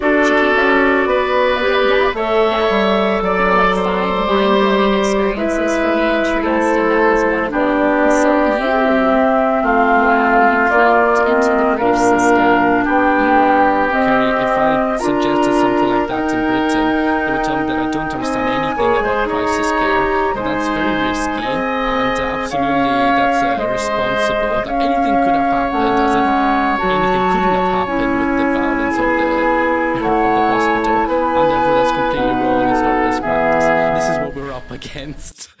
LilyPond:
<<
  \new Staff \with { instrumentName = "flute" } { \time 4/4 \tempo 4 = 56 d''2 e''4 d''4~ | d''4 e''4 c''4 d''4 | e''4 f''4 d''8 dis''8 f''4 | g''4 dis''4 ais''4 g''4~ |
g''4 gis''4 ais''4 gis''4~ | gis''4 f''4 dis''4 f''4 | fis''4 a''4 gis''2 | fis''8 gis''16 a''16 gis''4 fis''4 e''4 | }
  \new Staff \with { instrumentName = "oboe" } { \time 4/4 a'4 b'4 cis''4 d''8 c''8~ | c''4 b'4 a'4 g'4~ | g'4 f'2 ais'4 | g'2 ais'2~ |
ais'4 dis''8 cis''16 c''16 cis''4 c''4 | dis''4 cis''4 c''4 cis''4~ | cis''2. gis'4 | cis''4 b'4. a'8 gis'4 | }
  \new Staff \with { instrumentName = "clarinet" } { \time 4/4 fis'4. g'8 a'2 | g'4 e'2 d'4 | c'2 ais8 c'8 d'4~ | d'4 c'4 f'4 dis'4~ |
dis'4. gis'4 g'8 dis'4 | gis'1 | cis'4 fis'4 e'2~ | e'2 dis'4 b4 | }
  \new Staff \with { instrumentName = "bassoon" } { \time 4/4 d'8 cis'8 b4 a8 g8 fis4 | g4 gis4 a4 b4 | c'4 a4 ais4 ais,4 | b4 c'4 d'4 dis'4~ |
dis'4 c'8 ais16 gis16 dis'4 gis4 | c'4 cis'4 gis4 cis'4 | a8 gis8 fis4 cis'4 b4 | a4 b4 b,4 e4 | }
>>